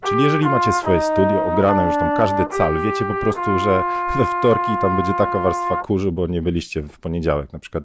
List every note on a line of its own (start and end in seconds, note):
0.03 0.43 G4
0.43 0.83 F4
0.83 1.66 D#4
1.66 2.49 D4
2.51 3.34 G4
3.35 5.85 F4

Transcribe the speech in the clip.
Czyli jeżeli macie swoje studio ograne już tam każdy cal, wiecie po prostu, że we wtorki tam będzie taka warstwa kurzu, bo nie byliście w poniedziałek na przykład.